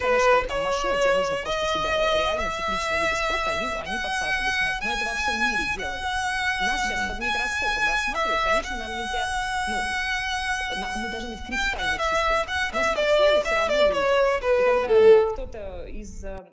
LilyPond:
\new Staff \with { instrumentName = "violin" } { \time 4/4 \tempo 4 = 125 b'4 cis''2 dis''4~ | dis''4 e''2. | fis''2 gis''2 | fis''2. gis''4~ |
gis''4 e''4 fis''2~ | fis''1 | g''8 fis''8 e''4 fis''8 e''8 d''4 | e''8 d''8 cis''4 b'4 a'4 | }